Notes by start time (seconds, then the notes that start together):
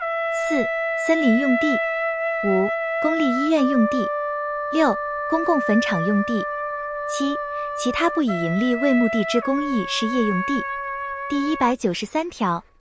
0.00 E5
3.56 D5
8.27 E5
9.42 C#5